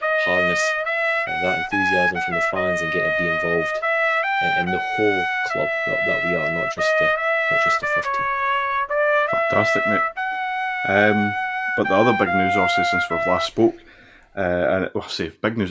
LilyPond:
\new Staff \with { instrumentName = "trumpet" } { \time 4/4 \tempo 4 = 142 dis''2 e''4 fis''4 | gis''4 fis''8 e''8 dis''2~ | dis''4 e''4 g''4 fis''4~ | fis''4 e''2. |
dis''4 e''4. d''8 cis''4~ | cis''4 d''4 e''2 | fis''1 | g''4 f''2 e''4 | }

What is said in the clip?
harness uh, that enthusiasm from the fans and get everybody involved in the whole club that, that we are, not just the not just the first team. Fantastic, mate. Um, but the other big news, obviously, since we've last spoke, uh, and well, I say big news.